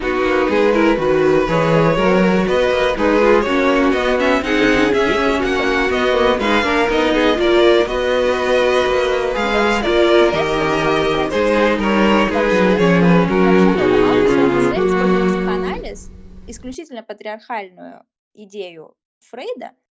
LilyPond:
<<
  \new Staff \with { instrumentName = "violin" } { \time 4/4 \tempo 4 = 122 b'2. cis''4~ | cis''4 dis''4 b'4 cis''4 | dis''8 e''8 fis''4 e''4 fis''4 | dis''4 f''4 dis''4 d''4 |
dis''2. f''4 | d''4 dis''2 c''4 | cis''4 b'4 cis''8 b'8 ais'4 | gis'2 fis'2 | }
  \new Staff \with { instrumentName = "violin" } { \time 4/4 fis'4 gis'8 ais'8 b'2 | ais'4 b'4 dis'8 f'8 fis'4~ | fis'4 gis'2 fis'4~ | fis'4 b'8 ais'4 gis'8 ais'4 |
b'1 | ais'2. gis'4 | ais'4 gis'2 fis'4~ | fis'4 f'4 fis'2 | }
  \new Staff \with { instrumentName = "viola" } { \time 4/4 dis'4. e'8 fis'4 gis'4 | fis'2 gis'4 cis'4 | b8 cis'8 dis'4 cis'2 | b8 ais8 dis'8 d'8 dis'4 f'4 |
fis'2. gis'4 | f'4 g'2 dis'4~ | dis'2 cis'2 | dis'4 cis'8 b8 ais2 | }
  \new Staff \with { instrumentName = "cello" } { \time 4/4 b8 ais8 gis4 dis4 e4 | fis4 b8 ais8 gis4 ais4 | b4 c'4 cis'4 ais4 | b4 gis8 ais8 b4 ais4 |
b2 ais4 gis4 | ais4 dis2 gis4 | g4 gis8 fis8 f4 fis4 | b,4 cis4 fis2 | }
>>